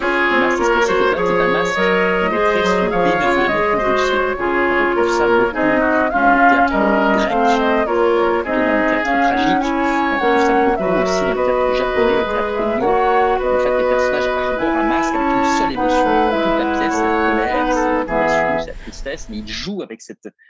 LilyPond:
<<
  \new Staff \with { instrumentName = "flute" } { \time 4/4 \tempo 4 = 103 cis''2. dis''4~ | dis''4 f''8. fis''16 dis''4 cis''4~ | cis''4. dis''4 f''4 dis''8~ | dis''8 f''8 dis''8 cis''4 dis''4 f''8 |
fis''8 gis''4 fis''4 e''4 dis''8~ | dis''4. e''8 fis''4 dis''4~ | dis''4 gis''4 a''4 fis''4 | e''8 fis''2~ fis''8 e''4 | }
  \new Staff \with { instrumentName = "oboe" } { \time 4/4 gis'4 ais'8 c''8 cis''2 | c''4 cis''4. c''4 gis'8~ | gis'8 ais'4 gis'8 fis'8 f'4 ais'8~ | ais'8 c''4 ais'4 gis'4.~ |
gis'8 cis''2 b'8 ais'8 b'8~ | b'2 cis''4 b'4~ | b'2 cis''4 b'4~ | b'4 cis''4 b'8 a'8 gis'4 | }
  \new Staff \with { instrumentName = "clarinet" } { \time 4/4 f'4. fis'8 gis'4 ais'4 | gis'4. f'8 gis'8 fis'4 f'8~ | f'4. dis'4 cis'4.~ | cis'8 c'4 f'4 dis'4 cis'8 |
dis'8 e'4 cis'4 fis'4.~ | fis'4 gis'4 fis'2~ | fis'4 e'2 dis'4 | e'2 dis'4 b4 | }
  \new Staff \with { instrumentName = "bassoon" } { \time 4/4 cis'8 c'8 ais4 f4 fis4 | gis8 fis8 f8 cis8 gis4. cis8~ | cis8 ais4 c'4 cis'4 g8~ | g8 a4 ais4 c'4 cis'8~ |
cis'4. ais4 fis4 b8~ | b8 ais8 gis4 ais4 b4~ | b4 e'4 cis'4 b8 a8 | gis4 a4 b4 e4 | }
>>